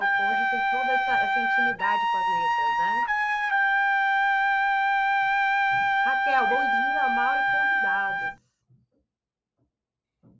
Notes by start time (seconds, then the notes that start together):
0.00 G5
1.78 A#5
3.06 G#5
3.50 G5